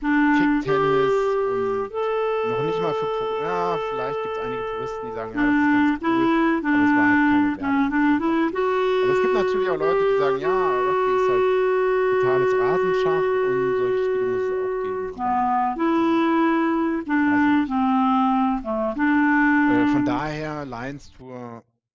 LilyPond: \new Staff \with { instrumentName = "clarinet" } { \time 4/4 \tempo 4 = 95 d'4 g'2 a'4~ | a'1~ | a'8 d'4 e'4 d'4. | cis'8 d'8 e'8 fis'2 g'8~ |
g'8 fis'2.~ fis'8~ | fis'1 | b4 e'2 d'4 | c'4. a8 d'2 | }